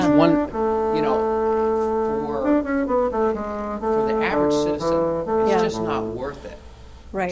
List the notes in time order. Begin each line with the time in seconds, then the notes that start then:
0.00 D4
0.52 A3
2.43 D4
2.63 C#4
2.86 B3
3.11 A3
3.33 G#3
3.80 A3
4.30 D3
4.79 E3
5.25 A3
5.70 A2